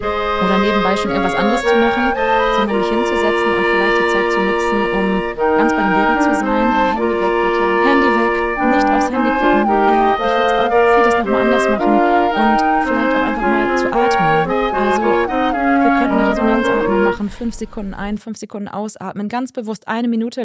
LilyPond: <<
  \new Staff \with { instrumentName = "flute" } { \time 4/4 \tempo 4 = 112 dis''2 f''4 g''4 | a''8 b''8 ais''2.~ | ais''2 g''2 | a''4 ais''2. |
g''4 gis''4 g''4 f''4~ | f''4 dis''4 f''4 g''4 | gis''2 g''4 gis''4~ | gis''8 fis''8 f''4 dis''4 cis''4 | }
  \new Staff \with { instrumentName = "oboe" } { \time 4/4 c''2 cis''2 | dis''4 d''2.~ | d''2 ais'2 | c''4 d''2.~ |
d''4 c''4 ais'8 dis''4. | d''4 c''4 ais'2 | c''4 gis'4 cis''4 dis''8 c''8 | cis''8 dis''8 gis'8 cis''8 ais'8 c''4 ais'8 | }
  \new Staff \with { instrumentName = "clarinet" } { \time 4/4 gis'2. ais'4 | c''4 f'2.~ | f'2 dis'2~ | dis'4 f'2. |
d'4 dis'8 f'8 g'4 c''4 | ais'4 g'4 f'4 dis'4~ | dis'4 f'4 ais'4 gis'8 fis'8 | f'8 dis'8 cis'4. c'8 cis'16 dis'16 f'8 | }
  \new Staff \with { instrumentName = "bassoon" } { \time 4/4 gis2 cis'8 c'8 ais4 | a4 ais2.~ | ais2 dis4 dis'8 d'8 | c'4 ais2. |
b4 c'8 d'8 dis'4 a4 | ais4 c'4 d'4 dis'4 | c'4 cis'8 c'8 ais4 c'8 gis8 | ais8 c'8 cis'4 g8 a8 ais4 | }
>>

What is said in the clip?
oder nebenbei schon irgendwas anderes zu machen, sondern mich hinzusetzen und vielleicht die Zeit zu nutzen, um ganz bei dem Baby zu sein. Ja, Handy weg bitte. Handy weg, nicht Mhm. aufs Handy gucken. Mhm. Ja, ich würde es auch vieles nochmal anders machen und vielleicht auch einfach mal zu atmen. Also wir könnten eine Resonanzatmung machen, fünf Sekunden ein, fünf Sekunden ausatmen, ganz bewusst eine Minute